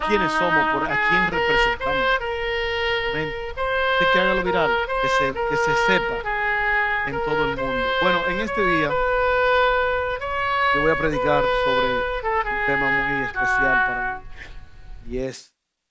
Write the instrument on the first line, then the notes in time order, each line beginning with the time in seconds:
oboe
0.00 D#4
0.88 G#4
1.31 A#4
1.80 C5
2.20 A#4
3.56 C5
4.45 A#4
4.87 C5
5.35 A#4
6.23 G#4
7.11 A#4
7.57 C5
8.46 C#5
8.88 B4
10.20 C#5
11.12 B4
12.23 A4
12.44 G#4
13.34 F#4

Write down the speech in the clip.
quiénes somos, por a quién representamos nosotros. Amén. Así que hágalo viral, que se, que se sepa en todo el mundo. Bueno, en este día yo voy a predicar sobre un tema muy especial para mí y es,